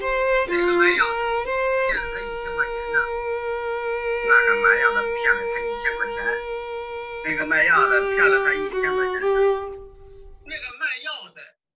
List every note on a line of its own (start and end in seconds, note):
0.00 0.48 C5
0.48 0.96 F4
0.99 1.45 A#4
1.45 1.94 C5
1.95 7.74 A#4
7.74 8.70 G4
8.72 9.20 F#4
9.20 9.68 G4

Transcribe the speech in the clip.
那个卖药的骗了他一千块钱呢，那个卖药的骗了他一千块钱，那个卖药的骗了他一千块钱呢，那个卖药的